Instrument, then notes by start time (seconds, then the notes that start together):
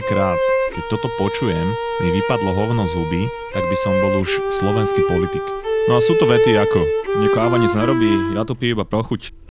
violin
0.00 C5
0.72 A#4
3.51 C5
4.25 G4
5.63 A4
7.06 G4
7.41 F4
7.78 E4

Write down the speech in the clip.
krát, keď toto počujem, mi vypadlo hovno z huby, tak by som bol už slovenský politik. No a sú to vety ako Mne káva nic nerobí, ja to pijem iba prochuť.